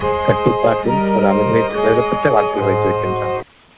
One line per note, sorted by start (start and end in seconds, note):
0.00 0.83 G#3
0.00 0.86 G#4
0.00 0.85 C5
0.00 3.42 D#5
0.83 1.69 G3
0.83 1.27 A#4
0.83 1.71 A#4
1.27 1.70 C5
1.72 2.59 G#3
1.72 3.00 G#4
1.72 2.58 C#5
2.58 3.43 G#2
2.58 3.43 C5
3.00 3.42 F#4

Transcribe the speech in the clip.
கட்டுப்பாட்டில் ஒரு அளவிலே தலையிடப்பட்ட வாழ்க்கையை வைத்திருக்கின்றான்